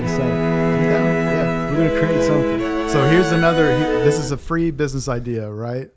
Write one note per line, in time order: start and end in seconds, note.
0.00 1.71 E3
0.00 1.72 B3
0.00 1.72 G#4
0.00 2.60 E5
1.72 2.59 G#3
1.72 3.45 E4
1.72 2.58 B4
2.58 3.41 A3
2.58 3.43 C#5
2.58 4.31 F#5
3.41 4.27 B3
3.41 4.31 D#4
3.41 3.85 B4
3.85 4.28 A4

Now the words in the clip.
to sell it. I'm down. Yeah. We're going to create Yeah. something. So here's another. he- This is a free business idea, right?